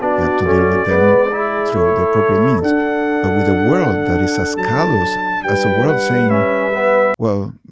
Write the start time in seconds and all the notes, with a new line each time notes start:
0.00 B3 D4 F#4 D5
0.44 A3 C#4
0.86 G#3 B3 B4
1.31 E4 G#4
1.73 A3 A4 C#5
2.61 D4 F#5
4.56 F#3 A5
5.42 G3 B4 G5
5.87 F#5
6.28 C#4 E5
6.75 B3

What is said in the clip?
You have to deal with them through the appropriate means. But with a world that is as callous as a world saying, well,